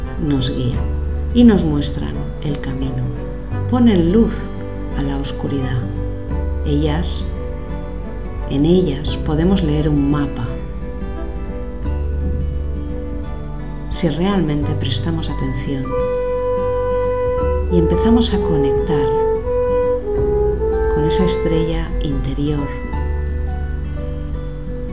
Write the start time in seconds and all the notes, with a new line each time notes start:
0.00 A4
15.88 B4
17.69 A4
18.28 G#4
18.87 A4
19.43 B4
20.02 G#4
20.58 A4